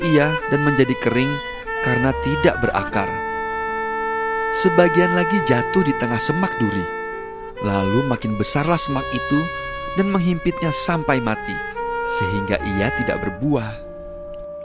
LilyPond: \new Staff \with { instrumentName = "oboe" } { \time 4/4 \tempo 4 = 143 c''8 b'8 a'4 b'2 | a'4 ais'4 fis'8 d'8 a'4~ | a'1~ | a'1~ |
a'2 b'4. cis''8~ | cis''1~ | cis''4 c''4 ais'4 gis'4 | ais'2 gis'2 | }